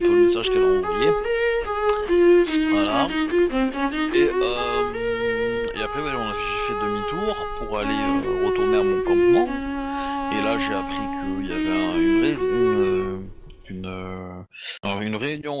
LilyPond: \new Staff \with { instrumentName = "viola" } { \time 4/4 \tempo 4 = 146 f'4 fis'4 gis'4 ais'4 | gis'4 f'4 dis'4 cis'8 dis'8 | f'8 c'8 cis'8 dis'8 f'8 fis'8 gis'4 | ais'2 gis'2~ |
gis'2. cis'4 | fis'2 f'4 cis'4~ | cis'1 | dis'4 e'4 fis'2 | }